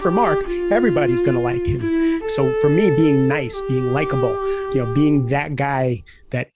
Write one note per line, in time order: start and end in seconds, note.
0.00 0.44 G4
0.46 1.79 F4
1.81 2.21 E4
2.21 3.53 A4
3.53 5.30 G4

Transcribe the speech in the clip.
for Mark, everybody's going to like him. So for me, being nice, being likable, you know, being that guy that